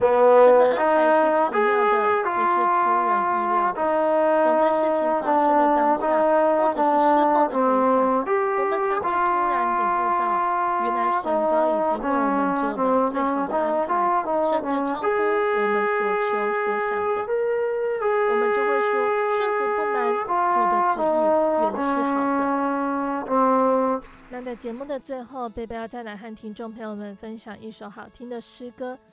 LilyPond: \new Staff \with { instrumentName = "trombone" } { \time 4/4 \tempo 4 = 80 b4 dis'4 gis'4 f'4~ | f'4 dis'2 d'4 | dis'4 d'4 c'4 g'4 | f'2. dis'4 |
cis'4 c'8 cis'8 dis'8 f'8 dis'8 cis'8 | gis'2. ais'4 | gis'2. f'4 | dis'4 cis'2 c'4 | }